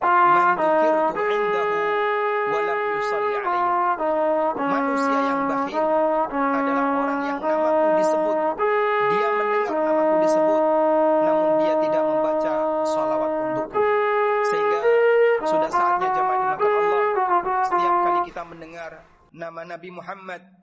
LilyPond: \new Staff \with { instrumentName = "trombone" } { \time 4/4 \tempo 4 = 105 f'4 dis'4 gis'2~ | gis'2 f'4 dis'4 | cis'2 dis'4 cis'4~ | cis'4 dis'2 gis'4~ |
gis'4 dis'2.~ | dis'1 | gis'2 ais'4 dis'8 f'8 | fis'4 gis'4 fis'16 f'16 fis'8 f'4 | }